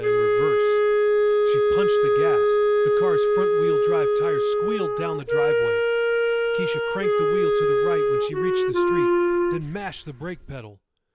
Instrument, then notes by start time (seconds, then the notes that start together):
clarinet
0.00 G#4
5.27 A#4
7.00 G#4
8.30 F#4
8.72 F4